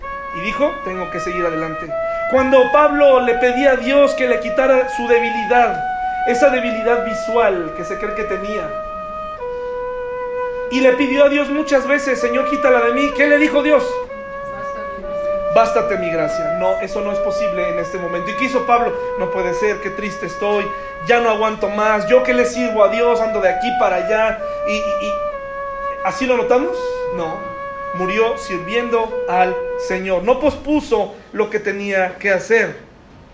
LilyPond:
\new Staff \with { instrumentName = "flute" } { \time 4/4 \tempo 4 = 64 cis''4 dis''4 e''8 gis''8 fis''4 | dis''4 gis''4 fis''4 e''4 | dis''2 b'2 | cis''4 d''4 b'4 cis''4 |
d''4 e''4 d''4 cis''4 | b'4 cis''2 dis''4 | e''4 fis''8 e''8 d''4 cis''4 | b'4 cis''2 b'4 | }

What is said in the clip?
Y dijo, tengo que seguir adelante. Cuando Pablo le pedía a Dios que le quitara su debilidad, esa debilidad visual que se cree que tenía, y le pidió a Dios muchas veces, Señor, quítala de mí, ¿qué le dijo Dios? bástate mi gracia. No, eso no es posible en este momento. ¿Y qué hizo Pablo? No puede ser, qué triste estoy, ya no aguanto más, yo que le sirvo a Dios, ando de aquí para allá. ¿Y, así lo notamos? No, murió sirviendo al Señor, no pospuso lo que tenía que hacer.